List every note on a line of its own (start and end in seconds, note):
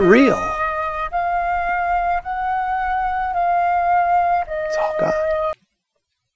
0.00 1.10 D#5
1.11 2.22 F5
2.22 3.33 F#5
3.33 4.44 F5
4.46 5.53 D#5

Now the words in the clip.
real. It's all God.